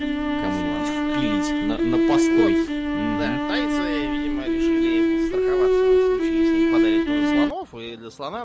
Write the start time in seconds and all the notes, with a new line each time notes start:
0.00 D4
1.78 E4
2.67 D4
4.46 E4
5.30 F#4
6.19 E4
7.06 D4